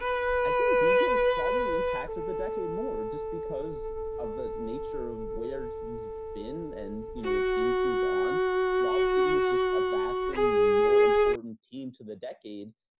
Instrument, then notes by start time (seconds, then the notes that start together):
violin
0.00 B4
2.06 A4
7.24 F#4
10.35 G#4